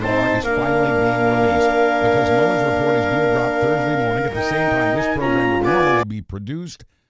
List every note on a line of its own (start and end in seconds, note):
0.00 0.42 C4
0.00 0.43 D#4
0.00 0.44 C5
0.00 0.43 A5
0.42 4.31 A#3
0.42 4.32 D4
0.42 5.62 A#4
0.42 4.32 F5
4.32 5.18 D#4
4.32 5.19 D#4
4.32 4.96 G5
4.96 5.18 G#5
5.18 5.61 C#4
5.18 6.03 F4
5.18 5.63 A#5
5.64 6.03 B3
5.64 6.03 D5
5.64 6.03 G#5